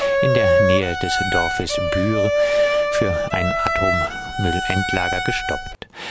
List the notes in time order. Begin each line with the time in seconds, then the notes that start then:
0.00 C#5
0.81 F#5
1.68 D5
3.30 E5
4.09 F#5